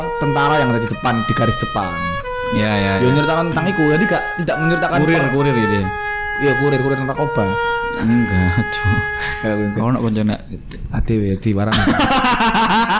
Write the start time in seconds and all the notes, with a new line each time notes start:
0.00 A#4
0.92 D#5
1.81 C#5
2.23 B4
2.69 A#4
3.55 G#4
4.49 F#4
4.93 G#4
5.38 A4
5.81 G#4
7.15 A#4
8.06 G#4